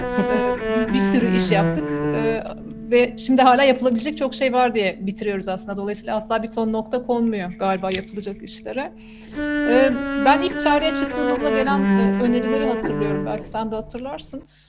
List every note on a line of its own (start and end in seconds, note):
0.00 0.58 B3
0.59 0.88 A3
0.89 1.18 G3
1.21 1.48 F#3
1.48 1.77 E3
1.77 2.35 D3
2.35 9.34 A3
9.35 9.92 D4
9.92 10.50 C#4
10.52 10.81 D4
10.81 11.10 C#4
11.10 11.39 B3
11.39 11.66 A3
11.66 12.24 G3
12.25 12.83 A3
12.83 13.41 D3